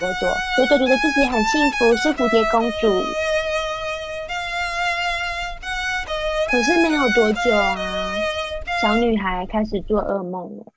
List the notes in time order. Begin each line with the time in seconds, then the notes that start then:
0.00 F#5
0.85 G#5
1.32 A5
1.72 G#5
1.91 F#5
2.17 E5
2.59 D#5
4.28 F5
5.62 F#5
6.07 D#5
6.48 G#5
6.89 F#5
7.35 F5
7.75 D#5
8.66 F5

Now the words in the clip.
朵。朵朵觉得自己很幸福，是蝴蝶公主。可是没有多久啊，小女孩开始做噩梦了。